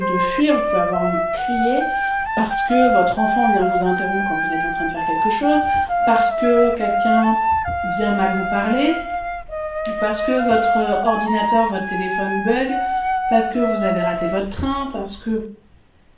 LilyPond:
\new Staff \with { instrumentName = "flute" } { \time 4/4 \tempo 4 = 133 c''4 d''4 e''4 fis''4 | g''4 a''8 g''8 f''4 g''4 | f''8 g''2~ g''8 a''4 | g''4 f''4 e''4 f''4 |
a''4 f''2.~ | f''4 dis''2 f''4 | fis''8 gis''8 ais''4 gis''2 | fis''2 e''2 | }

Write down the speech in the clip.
de, fuir, vous pouvez avoir envie de crier, parce que votre enfant vient vous interrompre quand vous êtes en train de faire quelque chose, parce que quelqu'un vient mal vous parler, parce que votre ordinateur, votre téléphone bug, parce que vous avez raté votre train, parce que